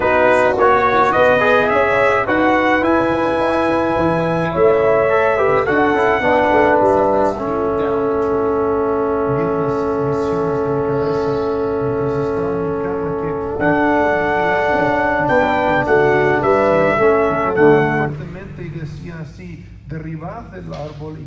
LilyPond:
<<
  \new Staff \with { instrumentName = "trumpet" } { \time 4/4 \tempo 4 = 106 b'4 cis''4 dis''4 e''4 | fis''4 gis''2. | e''2 fis''2 | e''1~ |
e''1~ | e''1 | fis''2. g''4 | fis''4 e''2 fis''4 | }
  \new Staff \with { instrumentName = "horn" } { \time 4/4 fis'2 b'4 cis''4 | b'1 | cis''4. b'8 a'4 b'4~ | b'4 a'2.~ |
a'1~ | a'1~ | a'2. b'4 | fis'4 b'4 a'2 | }
  \new Staff \with { instrumentName = "trombone" } { \time 4/4 dis'4 fis'4. gis'4. | fis'4 e'2.~ | e'4 a'8 g'8 fis'8 e'8 d'4~ | d'4 cis'2.~ |
cis'1~ | cis'1 | d'1~ | d'2 cis'4 a4 | }
  \new Staff \with { instrumentName = "tuba" } { \time 4/4 b4 ais4 b4 cis'4 | dis'4 e'2 e4 | a2 d'8 cis'8 b8 a8 | g4 a2.~ |
a1~ | a1 | d'2 cis'4 b4 | a4 g4 a4 d4 | }
>>